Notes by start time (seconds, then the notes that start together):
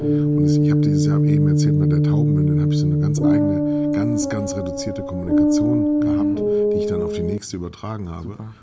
0.00 D3
3.20 D4
4.20 C#4
5.28 D4
6.34 G#3